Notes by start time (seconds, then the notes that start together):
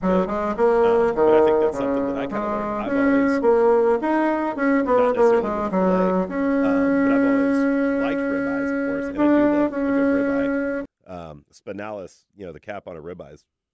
0.02 F#3
0.26 G#3
0.56 A#3
1.14 D#3
1.71 C#3
2.30 G#3
2.85 C#4
3.41 A#3
4.01 D#4
4.56 C#4
4.85 B3
5.16 A#3
5.42 G#3
5.70 F#3
6.28 C#4
9.16 D4
9.70 C#4